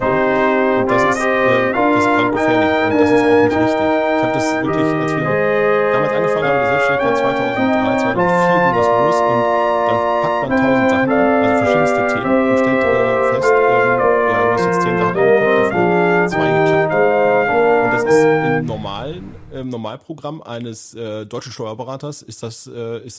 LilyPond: <<
  \new Staff \with { instrumentName = "trumpet" } { \time 4/4 \tempo 4 = 103 c''4. d''8 dis''4 f''4 | g''4 gis''4 g''2 | dis''2. f''4 | g''2 a''4 ais''4~ |
ais''2 g''4 f''4~ | f''4 e''2 f''4 | d''4 c''4 dis''4 f''4 | g''4 f''2 g''4 | }
  \new Staff \with { instrumentName = "horn" } { \time 4/4 g'2 c''4 ais'4~ | ais'1~ | ais'4 c''2 cis''4~ | cis''4 dis''8 cis''8 c''4 d''4~ |
d''2 c''4 d''4~ | d''4 c''2.~ | c''8 ais'4 a'8 ais'4 gis'4 | g'4 c''4 ais'2 | }
  \new Staff \with { instrumentName = "trombone" } { \time 4/4 dis'4. f'8 g'4 f'4 | dis'4 ais4 dis'2 | g'4 gis'2. | cis'4 dis'4 f'2~ |
f'2 e'4 a'4 | g'2. f'4~ | f'2 ais8 c'8 d'4 | dis'2 d'4 ais4 | }
  \new Staff \with { instrumentName = "tuba" } { \time 4/4 c'2. d'4 | dis'4 d'4 dis'2 | dis4 gis2 cis'4 | ais4 c'4 f4 ais4~ |
ais2 c'2 | b4 c'4 ais4 a4 | ais4 f4 g4 f4 | dis4 gis4 ais4 dis4 | }
>>